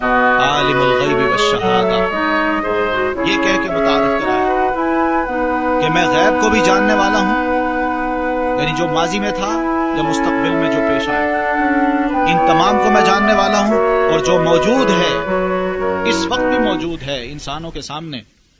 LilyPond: <<
  \new Staff \with { instrumentName = "flute" } { \time 4/4 \tempo 4 = 114 dis''2 cis''4 fis''8 e''8 | dis''2 cis''4 e''4 | fis''4 gis''4 fis''2~ | fis''1~ |
fis''2 gis''2 | e''4 fis''2 g''4 | fis''4 e''2 dis''4 | cis''2. b'4 | }
  \new Staff \with { instrumentName = "oboe" } { \time 4/4 fis'4 b'4 cis''4 dis''8 cis''8~ | cis''4 c''4 gis'4 cis''4~ | cis''8 b'2.~ b'8~ | b'1~ |
b'2. a'4~ | a'2. b'8 cis''8 | d''2 cis''4 b'4~ | b'2 ais'4 fis'4 | }
  \new Staff \with { instrumentName = "clarinet" } { \time 4/4 b4 fis'4. gis'8 a'4 | dis'4 gis'8 fis'8 e'4 gis'4 | fis'4 e'4 dis'2~ | dis'1~ |
dis'2 e'2~ | e'4 d'2~ d'8 e'8 | fis'4 b4 fis'2 | gis'4 fis'4. e'8 dis'4 | }
  \new Staff \with { instrumentName = "bassoon" } { \time 4/4 b,4 b4 a8 gis8 fis4 | gis4 gis,4 cis4 cis'4 | dis'4 e'4 b2~ | b1~ |
b2 e'4 cis'4~ | cis'4 d'4 cis'4 b4~ | b8 a8 gis4 ais4 b4 | e4 fis4 fis,4 b,4 | }
>>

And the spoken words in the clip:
عالم الغیب و شہادہ یہ کہہ کے متعارف کرایا ہے۔ کہ میں غیب کو بھی جاننے والا ہوں یعنی جو ماضی میں تھا یا مستقبل میں جو پیش آئے گا۔ ان تمام کو میں جاننے والا ہوں اور جو موجود ہے، اس وقت بھی موجود ہے انسانوں کے سامنے،